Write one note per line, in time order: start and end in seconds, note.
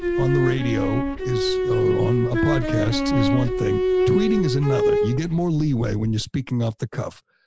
0.00 0.57 F4
0.57 1.15 C#4
1.19 2.33 F#4
2.33 2.61 E4
2.61 2.90 D#4
2.90 3.46 C#4
3.46 4.61 F#4
4.62 5.19 G#4